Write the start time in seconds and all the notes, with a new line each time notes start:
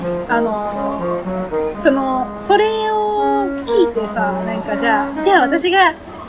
0.00 F3
0.28 D#3
0.50 G#3
0.73 C#3
0.98 F3
1.24 F#3
1.50 D#3
1.72 G#3
3.16 C#4
3.66 A#3
3.95 G#3
4.16 F#3
4.64 C#4
5.15 D#4
5.36 C#4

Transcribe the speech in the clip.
あのその、それを聞いてさ、なんかじゃあ、じゃあ私が